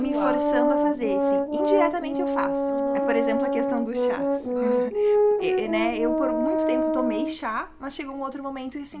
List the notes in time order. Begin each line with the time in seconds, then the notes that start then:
0.00 D4
0.98 C#4
1.46 D4
1.99 C#4
3.91 B3
4.15 C#4
4.43 B3
4.91 G#4
5.39 F#4
5.65 E4
5.89 D#4